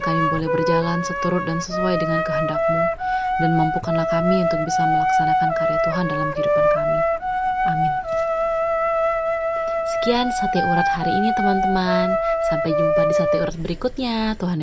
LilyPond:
\new Staff \with { instrumentName = "flute" } { \time 4/4 \tempo 4 = 142 cis''4 b'4 cis''2 | dis''2 e''4 fis''4~ | fis''4 e''2 fis''4~ | fis''4 e''4 cis''4 d''4 |
e''4 fis''2 e''4~ | e''1 | fis''4 g''4 fis''2 | e''2 d''2 | }